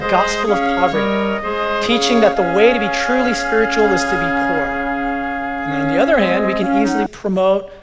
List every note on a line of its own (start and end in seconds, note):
0.00 0.47 G#3
0.00 0.93 G#4
0.00 0.46 C5
0.00 0.46 D#5
0.46 0.91 C#4
0.46 1.41 C#5
0.46 0.92 F5
0.91 1.38 G3
0.91 1.40 A#4
0.91 1.87 D#5
1.42 1.89 G#3
1.42 2.35 G#4
1.42 1.89 C5
1.89 2.36 C#3
1.89 2.35 C#5
1.89 6.14 F5
2.35 6.13 C#4
2.35 3.78 C#4
2.35 7.06 G#4
3.80 5.66 C#3
5.66 6.14 C#4
6.15 6.60 G#3
6.15 6.61 C4
6.15 6.61 D#5
6.60 6.82 C#4
6.60 7.06 C#4
6.60 6.85 F5
6.82 7.06 D#4
6.82 7.06 F#5